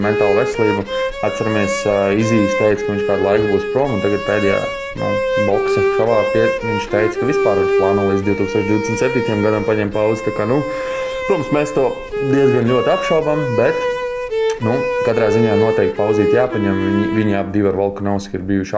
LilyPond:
\new Staff \with { instrumentName = "violin" } { \time 4/4 \tempo 4 = 109 gis'4 ais'8 c''8 cis''2 | c''4 gis'2 cis''4~ | cis''4 c''4 g'4 c''4 | ais'8 f'8 g'2 ais'4~ |
ais'2 c''2~ | c''2 gis'4 cis''4 | b'2 a'8 b'4 a'8~ | a'4 gis'4 e'2 | }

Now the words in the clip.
mentālu veselību. Atceramies, Izīs teica, ka viņš kādu laiku būs prom, un tagad pēdējā nu, boxa šovā pie, viņš teica, ka vispār viņš plāno līdz 2027. gadam paņemt pauzi. Kā, nu, protams, mēs to diezgan ļoti apšaubām, bet Nu, katrā ziņā noteikti pauzīt jāpaņem. Viņi, viņi ap divi ar Volkanovski ir bijuši